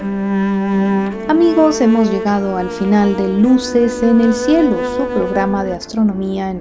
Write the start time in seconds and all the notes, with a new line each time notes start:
0.00 G3
1.11 A3
2.30 A#3
3.45 B3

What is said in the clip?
Amigos, hemos llegado al final de Luces en el Cielo, su programa de astronomía en